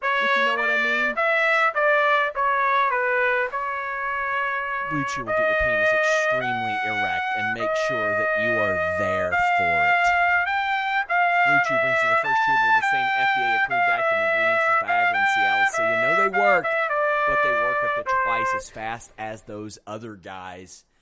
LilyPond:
\new Staff \with { instrumentName = "trumpet" } { \time 4/4 \tempo 4 = 103 cis''4 d''4 e''4 d''4 | cis''4 b'4 cis''2~ | cis''4 dis''2 fis''4~ | fis''4 dis''2. |
f''2 g''4 f''4 | e''4 a''4 g''4. f''8 | e''4. f''8 g''4 e''4 | f''8 e''8 d''2 c''4 | }